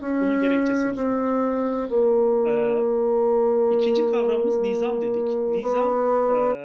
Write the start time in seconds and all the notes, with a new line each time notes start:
0.00 C#4
0.95 C4
1.89 A#3
5.62 B3